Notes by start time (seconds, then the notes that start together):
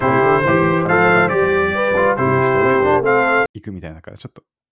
0.00 C3 E4 G4 C5
0.22 D3
0.40 E3 C5
0.47 G4
0.87 F3 A4 F5
1.28 G3 G4 D5
1.74 B4
1.96 F4
2.16 C3 E4 G4 C5
2.62 C4
2.82 A#3 D4
3.01 A3 C4 A4 F5